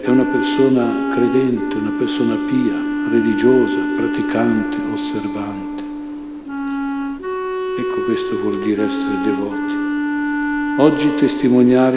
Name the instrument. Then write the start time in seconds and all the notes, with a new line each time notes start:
clarinet
0.00 D4
0.74 C#4
1.52 D4
6.45 C#4
7.19 F#4
8.73 C#4
9.47 D4